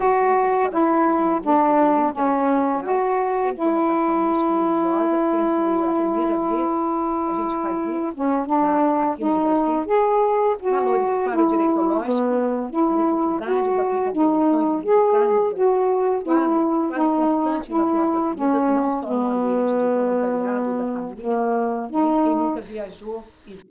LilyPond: \new Staff \with { instrumentName = "saxophone" } { \time 4/4 \tempo 4 = 85 fis'4 e'4 d'4 cis'4 | fis'4 e'2.~ | e'2.~ e'8 cis'8 | d'4 dis'4 gis'4 fis'4 |
e'4 b4 e'4 fis'4 | dis'4 gis'4 fis'4 e'4 | dis'4 e'4 cis'4 b4~ | b2 ais4 dis'4 | }